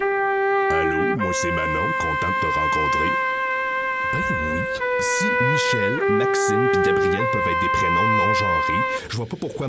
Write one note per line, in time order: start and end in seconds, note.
0.00 1.18 G4
1.19 4.79 C5
4.79 5.99 B4
6.00 7.18 G4
7.18 8.98 C5